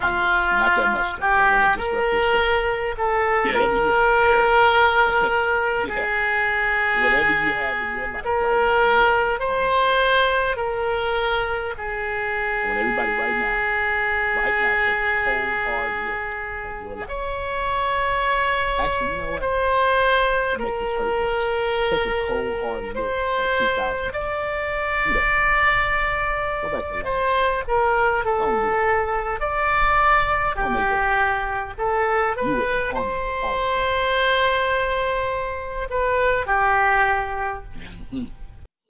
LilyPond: \new Staff \with { instrumentName = "oboe" } { \time 4/4 \tempo 4 = 51 f'4 g'8 ais'4 a'8 ais'4~ | ais'4 gis'2 ais'4 | c''4 ais'4 gis'2~ | gis'2~ gis'8 cis''4.~ |
cis''8 c''4 ais'2 c''8~ | c''8 d''2~ d''8 c''8 ais'8 | a'4 d''4 g'4 a'8 b'8 | c''2~ c''8 b'8 g'4 | }